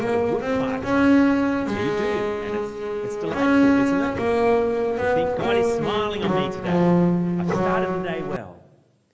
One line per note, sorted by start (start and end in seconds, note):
0.00 0.41 A#3
0.41 0.83 C4
0.83 1.66 C#4
1.66 3.33 G#3
3.33 4.17 C#4
4.18 4.97 A#3
4.97 5.39 B3
5.42 5.82 A#3
5.82 6.23 G#3
6.25 6.67 F#3
6.67 7.50 F3
7.53 8.36 F#3